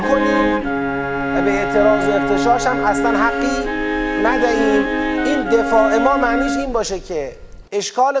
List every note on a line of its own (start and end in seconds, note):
0.00 0.61 G#3
0.00 0.60 D#4
0.00 0.61 C5
0.00 0.61 G#5
0.60 3.05 C#3
0.60 3.63 C#4
0.60 6.67 G#4
0.60 3.65 F5
3.05 3.64 C#4
3.64 5.46 C4
3.64 4.54 D#4
3.64 5.16 G#5
4.54 4.84 C#4
4.84 5.45 D#4
5.16 5.44 F#5
5.44 6.67 C#4
5.44 6.68 C#4
5.44 6.66 F5